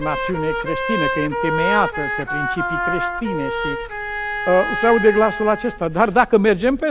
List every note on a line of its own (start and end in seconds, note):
0.00 0.32 C5
0.33 0.65 A#4
0.65 1.29 C5
1.30 1.92 A#4
1.92 2.24 G#4
2.26 2.56 F#4
2.56 3.21 F4
3.24 3.89 A#4
3.89 5.82 G#4